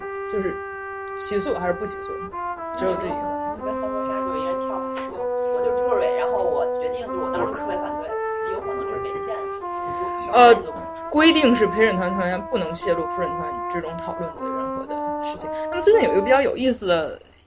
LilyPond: \new Staff \with { instrumentName = "trombone" } { \time 4/4 \tempo 4 = 117 g'1~ | g'8 f'8 e'4 d'4 c'4~ | c'2 b2~ | b4.~ b16 c'4 d'4 a'16~ |
a'8. g'2 f'4~ f'16~ | f'8. e'4 f'2~ f'16 | e'4 f'2 e'4 | c'4 d'4 dis'4 d'4 | }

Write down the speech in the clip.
就是起诉还是不起诉，只有这一个。就跟三国杀，就一个人跳出来说我就朱瑞，然后我决定就是我当时特别反对，有可能就是被 限。呃，规定是陪审团成员不能泄露陪审团这种讨论的任何的事情。那么最近有一个比较有意思的，